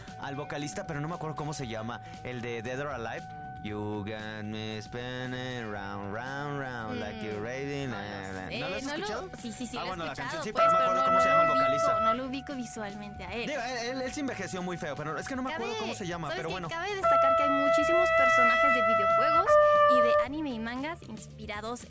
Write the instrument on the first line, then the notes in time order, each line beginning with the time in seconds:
trumpet
0.00 F#5
10.57 E5
12.18 F#5
17.02 E5
19.46 D5